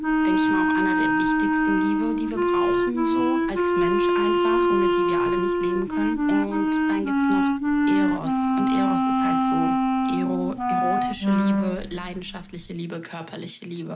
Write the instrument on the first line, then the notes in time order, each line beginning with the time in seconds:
clarinet
0.00 D#4
2.33 F4
2.93 E4
3.53 F4
5.87 D#4
6.15 D4
6.48 D#4
7.01 C#4
7.59 D4
8.23 C4
10.55 B3
11.18 G3